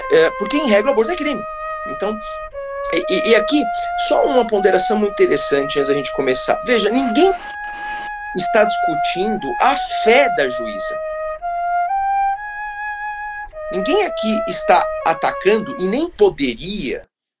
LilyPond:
\new Staff \with { instrumentName = "flute" } { \time 4/4 \tempo 4 = 120 c''2 dis''2~ | dis''4 cis''4 dis''4 f''4~ | f''4 fis''4 dis''2~ | dis''4.~ dis''16 f''4 gis''4~ gis''16~ |
gis''8. f''4. fis''8 gis''8 fis''8 f''16~ | f''8. dis''2 f''4 g''16~ | g''8. gis''2~ gis''16 dis''4 | e''4 dis''4 cis''2 | }